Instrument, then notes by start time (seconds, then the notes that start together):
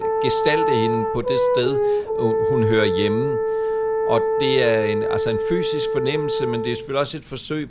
horn
0.00 A4
1.23 B4
1.63 G#4
2.06 A4